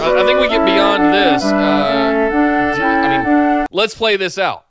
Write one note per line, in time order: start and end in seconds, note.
0.00 0.47 B3
0.00 0.46 F#4
0.00 0.49 B4
0.07 0.48 D5
0.48 0.94 C#4
0.48 0.94 E4
0.48 1.40 A4
0.48 0.94 E5
0.94 1.17 D4
0.94 1.41 D4
0.94 1.40 F#5
1.18 1.40 C#4
1.40 1.86 G3
1.40 1.85 D4
1.40 1.85 B4
1.40 2.29 E5
1.85 2.31 A3
1.85 2.30 C#4
1.85 3.66 A4
2.29 2.76 D4
2.29 2.77 D4
2.29 2.75 F#5
2.76 3.22 C#4
2.76 3.25 E4
2.76 3.22 G5
3.22 3.66 D4
3.22 3.66 F#5